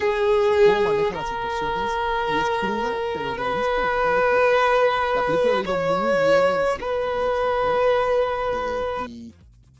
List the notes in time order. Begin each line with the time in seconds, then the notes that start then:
0.00 G#4
1.13 A#4
3.37 B4
5.66 C#5
6.80 B4